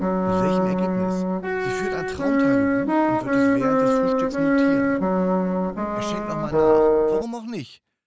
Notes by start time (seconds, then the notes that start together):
0.00 F#3
1.42 F#4
2.18 C#4
2.87 D#4
3.25 C#4
3.59 C4
4.31 C#4
5.00 F#3
5.76 G#3
6.51 D#3